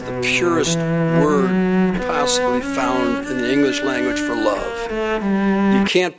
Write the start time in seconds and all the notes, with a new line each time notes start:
0.00 B2
0.64 E3
1.28 F#3
1.98 B3
2.61 C#4
3.23 D4
4.57 A#3
4.89 A3
5.21 G3